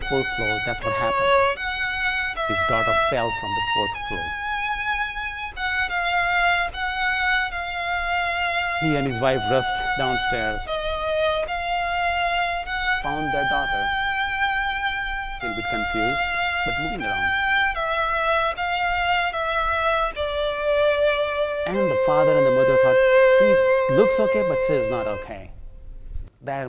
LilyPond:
\new Staff \with { instrumentName = "violin" } { \time 4/4 \tempo 4 = 76 fis''4 cis''4 fis''4 e''4 | ais''4 gis''2 fis''8 f''8~ | f''8 fis''4 f''2 fis''8~ | fis''4. dis''4 f''4. |
fis''8 g''2. f''8~ | f''4. g''4 e''4 f''8~ | f''8 e''4 d''2 c''8~ | c''1 | }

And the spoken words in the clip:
fourth floor. That's what happened. His daughter fell from the fourth floor. He and his wife rushed downstairs found their daughter. A little bit confused, but moving around. And the father and the mother thought, see, looks okay, but says not okay. There